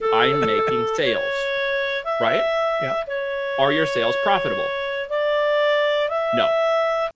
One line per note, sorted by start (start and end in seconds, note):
0.00 1.02 A4
1.03 2.04 C#5
2.04 3.06 E5
3.06 5.09 C#5
5.09 6.08 D5
6.08 7.10 E5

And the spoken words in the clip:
I'm making sales. Right? Yeah. Are your sales profitable? No.